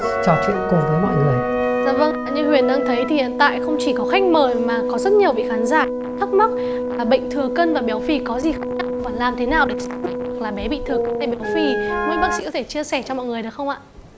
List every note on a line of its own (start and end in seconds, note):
0.00 0.51 A#3
0.00 2.06 F#4
0.00 0.51 C#5
0.00 0.52 E5
0.51 1.03 F#3
0.51 1.03 A#4
0.51 2.60 D#5
1.03 10.86 B3
1.03 12.40 B4
2.06 11.88 D#4
2.60 3.10 E5
3.10 11.38 F#5
10.88 11.40 A#3
11.41 12.40 G#3
11.41 12.40 G#5
11.88 12.40 F4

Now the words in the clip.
trò chuyện cùng với mọi người. Dạ vâng, như Huyền đang thấy thì hiện tại không chỉ có khách mời mà có rất nhiều vị khán giả thắc mắc là bệnh thừa cân và béo phì có gì khác nhau và làm thế nào để là bé bị thừa cân hay béo phì. Không biết bác sĩ có thể chia sẻ cho mọi người được không ạ?